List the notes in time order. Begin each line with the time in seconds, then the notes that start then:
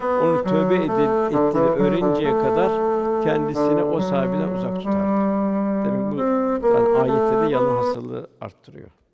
0.00 B3
0.44 F#3
0.86 A3
1.31 D3
1.53 E3
1.78 F#3
1.99 D3
2.23 A3
3.53 D3
3.96 F#3
4.83 G3
6.16 C4
6.61 A#3
7.06 A3
7.51 B3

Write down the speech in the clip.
onu tövbe edin, ettiğini öğreninceye kadar kendisini o sahabeden uzak tutardı. Demek bu zaten ayette de yalan hastalığı arttırıyor.